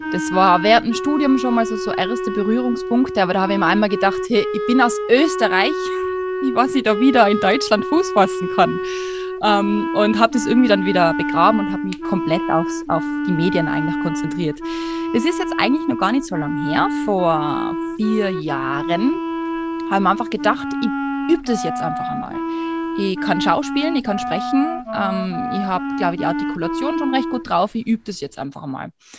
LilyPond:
\new Staff \with { instrumentName = "clarinet" } { \time 4/4 \tempo 4 = 70 dis'4 fis'2. | e'8 fis'8 gis'4 fis'2 | gis'4 fis'2 e'4 | d'2 e'4 d'4~ |
d'4 e'2 d'4 | e'4 fis'8 e'2~ e'16 d'16 | cis'4 b4 e'4 d'8 cis'8 | b4 a8 b8 cis'8 d'8 e'4 | }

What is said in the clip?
Das war während dem Studium schon mal so, so erste Berührungspunkte, aber da habe ich mir einmal gedacht, hey, ich bin aus Österreich ich da wieder in Deutschland Fuß fassen kann. Ähm, und habe das irgendwie dann wieder begraben und habe mich komplett aufs, auf die Medien eigentlich konzentriert. Das ist jetzt eigentlich noch gar nicht so lange her. Vor vier Jahren haben wir einfach gedacht, ich übe das jetzt einfach einmal. Ich kann schauspielen, ich kann sprechen. Ähm, ich habe, glaube ich, die Artikulation schon recht gut drauf. Ich übe das jetzt einfach mal.